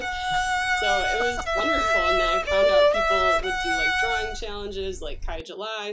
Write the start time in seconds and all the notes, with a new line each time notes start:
0.00 F#5
1.45 E5
2.46 D5
2.93 E5
3.43 F#5